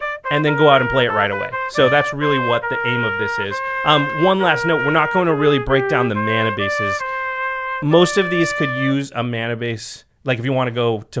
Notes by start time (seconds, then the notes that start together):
0.00 D5
0.24 C5
0.46 A#4
1.07 A4
1.30 B4
1.51 C5
1.73 D5
2.20 C5
2.62 A#4
3.50 C5
4.39 A#4
5.28 G#4
5.68 G4
6.14 C5
6.58 D5
6.99 C5
7.90 D5